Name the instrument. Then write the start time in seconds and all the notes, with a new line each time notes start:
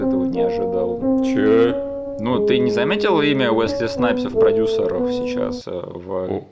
tuba
0.00 C4
0.34 A#3
1.01 C4
1.67 C#4
2.31 G#3
3.65 C#4
3.97 B3
4.34 A3
4.96 B3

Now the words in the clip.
этого не ожидал. Че? Ну, ты не заметил имя Уэсли Снайпса в продюсерах сейчас э, в О.